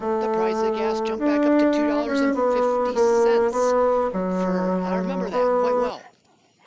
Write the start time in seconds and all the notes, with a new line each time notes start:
0.00 A3
1.18 D4
2.06 C#4
2.34 B3
2.94 A#3
3.51 B3
4.12 F#3
5.30 B3